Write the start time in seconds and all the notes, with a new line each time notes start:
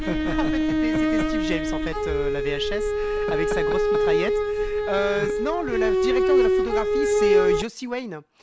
0.00 D#4
1.91 G#4
5.71 F#4
6.68 G#4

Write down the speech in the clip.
en fait, c'était, c'était Steve James, en fait, la VHS, avec sa grosse mitraillette. Non, le la- directeur de la photographie, c'est Josie Wayne.